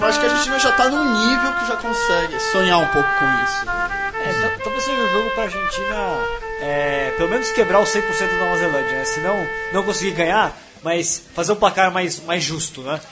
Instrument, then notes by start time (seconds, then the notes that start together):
oboe
0.00 D4
0.45 G4
0.93 F4
1.82 A#4
2.31 A4
2.77 G4
3.65 F4
3.88 G4
4.12 A4
4.58 C5
5.51 D5
5.72 C5
5.94 A#4
6.40 A4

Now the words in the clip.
Que, acho que a Argentina já tá num nível que já consegue sonhar um pouco com isso. É, então, talvez seja um jogo pra Argentina, é, pelo menos quebrar o 100% da Nova Zelândia, né? Se não, não conseguir ganhar, mas fazer um placar mais, mais justo, né?